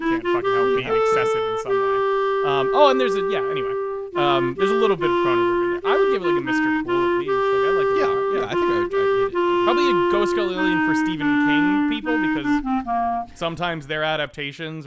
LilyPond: \new Staff \with { instrumentName = "clarinet" } { \time 4/4 \tempo 4 = 145 e'8 f'8 g'4 a'2 | g'1~ | g'2 f'4 g'4 | f'2 g'4 f'8 dis'8~ |
dis'8 f'4 g'2~ g'8~ | g'8 f'4 g'4 f'4.~ | f'4. dis'4. d'4~ | d'4 dis'4 d'8 c'8 ais4 | }